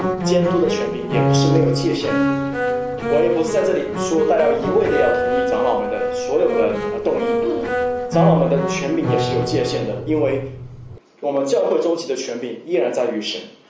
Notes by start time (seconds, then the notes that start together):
0.00 F#3
0.21 F3
0.45 F#3
0.67 G#3
1.11 C#3
2.07 C#4
2.53 B3
3.00 A#3
3.47 G#3
3.94 F#3
4.16 G#3
4.38 A#3
4.62 F#3
4.86 B3
6.48 A#3
6.71 G#3
7.18 A#3
7.66 B3
8.12 E3
8.58 F#3
9.04 B2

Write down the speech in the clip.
监督的权柄，也不是没有界限。我也不是在这里说大家一味的要同意长老们的所有的呃动议，长老们的权柄也是有界限的，因为我们教会终极的权柄依然在于神。